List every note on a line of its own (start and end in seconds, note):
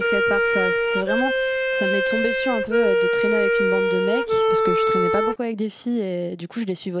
0.00 1.05 A#4
1.06 2.66 C5
2.69 4.27 A#4
4.27 5.34 A4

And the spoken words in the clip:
skatepark. Ça, c'est vraiment, ça m'est tombé dessus un peu euh, de traîner avec une bande de mecs parce que je traînais pas beaucoup avec des filles et du coup, je les suivais au